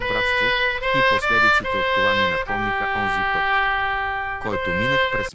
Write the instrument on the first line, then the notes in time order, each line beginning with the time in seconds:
oboe
0.00 B4
0.81 C5
1.21 D5
1.63 C5
2.46 G4
4.51 C5